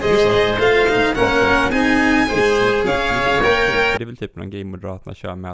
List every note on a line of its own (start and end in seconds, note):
0.00 0.58 G#3
0.00 0.57 G#4
0.00 1.14 C5
0.00 0.57 D#5
0.58 1.14 A3
0.58 0.87 F4
0.58 1.14 F5
0.88 1.15 D#4
1.14 1.70 A#3
1.14 1.72 C#4
1.14 1.70 A#4
1.14 1.70 F#5
1.70 2.26 C4
1.70 2.26 D#4
1.70 2.27 G#4
1.70 2.84 G#5
2.26 2.85 G#3
2.26 3.39 G#4
2.26 2.84 C5
2.85 3.41 C#4
2.85 3.97 C#5
2.85 3.42 F5
3.42 3.97 A#3
3.42 3.97 A#4
3.42 3.97 G5